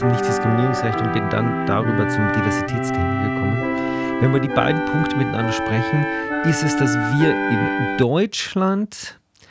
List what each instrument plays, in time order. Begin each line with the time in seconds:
0.00 tuba G3, clarinet B3, trumpet D4 G4
0.45 tuba F#3
0.91 tuba E3, trumpet E4
1.37 clarinet C4
1.79 tuba B2, clarinet D4, trumpet G4 D5
2.67 tuba C3, clarinet C4, trumpet E5
3.59 tuba C4, clarinet E4
4.47 tuba B3, clarinet D4, trumpet G5
5.36 tuba C#4, clarinet E4, trumpet A4
6.27 clarinet D4, tuba D4, trumpet F#5
7.18 tuba G3, trumpet B4 G5